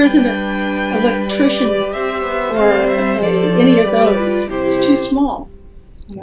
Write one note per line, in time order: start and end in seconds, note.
0.00 1.94 G3
0.00 1.28 D4
0.00 1.93 B4
0.00 1.29 G5
1.28 2.55 G4
1.28 1.92 D5
1.92 2.22 C4
1.92 3.84 C5
1.92 2.55 E5
2.22 2.54 B3
2.55 2.87 A3
2.55 3.20 C4
2.55 2.87 F5
2.87 3.19 G3
2.87 3.19 E5
3.20 3.83 F3
3.20 3.84 A4
3.20 4.50 D5
3.83 4.47 G3
3.83 4.16 G4
3.83 4.48 B4
4.18 4.49 F4
4.48 5.13 C3
4.48 5.12 E4
4.48 5.12 G4
4.48 5.14 C5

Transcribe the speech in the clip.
isn't an electrician or a, any of those. It's too small. You